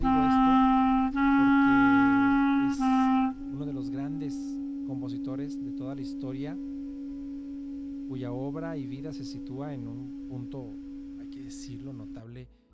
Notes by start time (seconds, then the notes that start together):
0.02 C4
1.12 C#4
2.77 C4
3.32 C#4